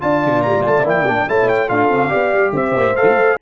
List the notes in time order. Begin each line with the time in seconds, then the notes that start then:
0.00 D4 F4 D5 A5
0.42 G3 A#5
0.65 A3 A5
0.83 A#3 E4 G5
1.07 D4
1.27 A3 E4 C#5 A5
1.48 G5
1.68 D4 F4 A4 F5
1.88 C4
2.08 B3 G4 D5
2.33 G3
2.53 C4 C5 E5
2.76 A#3
2.95 A3 A4 F5